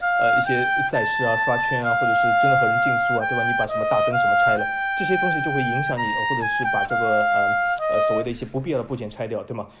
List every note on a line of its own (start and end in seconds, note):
0.00 0.44 F5
0.44 0.90 G5
0.92 1.83 A5
1.83 3.20 F5
3.20 3.65 G5
3.68 4.12 D#5
4.12 4.57 F5
4.57 5.94 G5
5.96 6.41 A#5
6.41 6.63 G#5
6.63 6.86 G5
6.89 7.78 F5
7.78 8.23 D#5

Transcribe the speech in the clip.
呃一些赛事啊、刷圈啊，或者是真的和人竞速啊，对吧？你把什么大灯什么拆了，这些东西就会影响你，或者是把这个呃呃所谓的一些不必要的部件拆掉，对吗？